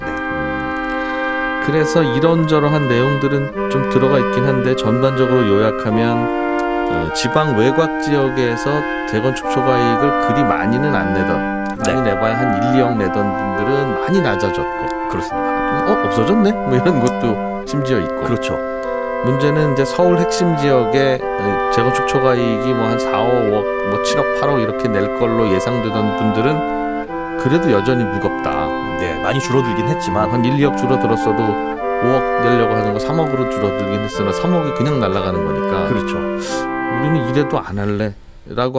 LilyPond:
<<
  \new Staff \with { instrumentName = "flute" } { \time 4/4 \tempo 4 = 51 c''2. d''4 | dis''4 f''4 g''4 gis''4 | g''8 f''8 g''4 e''8 f''8 g''4 | a''4 g''8 f''4. e''4~ |
e''4 f''4 g''4 e''4 | d''4 e''4 f''4 g''4~ | g''4 a''4 g''4 f''4 | e''4 d''2 c''4 | }
  \new Staff \with { instrumentName = "oboe" } { \time 4/4 g'2 c''4 b'4 | c''4 ais'2 c''4 | d''4 b'4 g'4 c''4~ | c''4 d''4 b'4 c''4~ |
c''2 d''4 c''4 | d''4 c''2 b'4 | c''2 b'8 c''8 d''4 | c''2 b'4 g'4 | }
  \new Staff \with { instrumentName = "clarinet" } { \time 4/4 dis'2. g'4~ | g'4 f'4 dis'2 | d'2 c'4. g'8 | f'8 e'8 d'4 g'2~ |
g'4 a'4 g'2~ | g'2 c'8 d'8 e'4~ | e'4 f'8 e'8 d'4 g'4~ | g'4 a'4 g'8 f'8 e'4 | }
  \new Staff \with { instrumentName = "bassoon" } { \time 4/4 c'4. ais8 gis4 g4 | c'4 d'4 dis'4 f'4 | b4 g4 c'8 d'8 e'4 | f'4 b4 g4 c'4 |
b4 a4 b4 c'4 | b4 c'8 b8 a4 e4 | c4 f4 g8 a8 b4 | c'4 f4 g4 c4 | }
>>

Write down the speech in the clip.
네. 그래서 이런저런한 내용들은 좀 들어가 있긴 한데 전반적으로 요약하면 어, 지방 외곽 지역에서 재건축 초과이익을 그리 많이는 안 내던 많이 네. 내봐야 한 1, 2억 내던 분들은 많이 낮아졌고 그렇습니다. 아, 좀, 어 없어졌네 뭐 이런 것도 심지어 있고 그렇죠. 문제는 이제 서울 핵심 지역에 어, 재건축 초과이익이 뭐한 4, 5억, 뭐 7억, 8억 이렇게 낼 걸로 예상되던 분들은 그래도 여전히 무겁다. 네, 많이 줄어들긴 했지만 뭐한 1, 2억 줄어들었어도 5억 내려고 하는 거 3억으로 줄어들긴 했으나 3억이 그냥 날아가는 거니까 그렇죠. 우리는 이래도 안 할래 라고